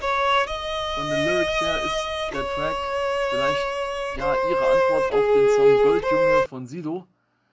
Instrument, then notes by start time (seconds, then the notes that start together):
violin
0.00 C#5
0.47 D#5
2.33 C#5
4.20 C5
5.11 G#4
6.02 C5